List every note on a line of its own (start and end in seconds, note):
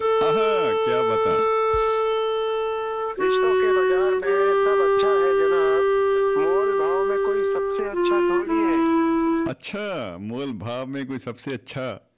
0.00 3.15 A4
3.17 4.22 F#4
4.22 7.91 G4
7.91 8.44 F4
8.44 9.50 E4